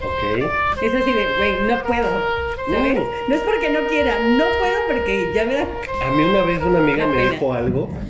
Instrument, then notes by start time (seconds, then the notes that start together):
oboe
0.00 C5
0.40 D5
0.76 C5
1.84 A#4
2.57 C5
2.95 A#4
5.87 C5
6.59 A#4
6.99 C5